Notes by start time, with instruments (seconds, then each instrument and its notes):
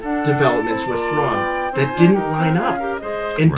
0.00 bassoon D4, clarinet D4, oboe A4, flute F#5
0.43 flute A5
0.64 bassoon C4, clarinet E4
0.87 bassoon A#3, clarinet F4, oboe D5
1.28 bassoon B3, flute G5
1.71 bassoon C4, clarinet D#4, oboe C5, flute G#5
1.91 bassoon D4, clarinet F4
2.13 bassoon D#4, clarinet G4, oboe A#4, flute G5
2.35 bassoon C4, clarinet D#4
2.53 bassoon C#4, clarinet F4, oboe G#4, flute F5
2.79 clarinet G4, oboe A#4
2.96 bassoon G#3, clarinet G#4, oboe C5, flute D#5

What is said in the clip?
developments with Thrawn that didn't line up and Right.